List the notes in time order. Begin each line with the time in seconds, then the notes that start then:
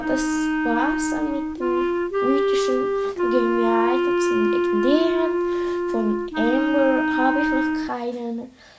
0.00 D#4
1.58 F4
2.10 G4
3.15 F4
6.31 D#4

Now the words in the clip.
das war's dann mit den mythischen. Dann gehen wir weiter zu den legendären. Von Amber habe ich noch keinen.